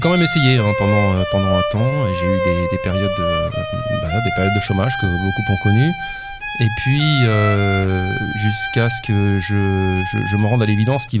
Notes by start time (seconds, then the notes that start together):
0.00 F5
0.56 C5
1.16 D5
1.76 C5
2.90 D5
3.51 D#5
4.08 F5
4.66 G5
6.40 G#5
6.98 F5
7.27 E5
7.56 F5
7.88 G5
9.04 G#5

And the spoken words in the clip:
quand même essayé hein, pendant, euh, pendant un temps et j'ai eu des, des périodes de, euh, bah, des périodes de chômage que beaucoup ont connues. Et puis, euh, jusqu'à ce que je me rende à l'évidence qu'il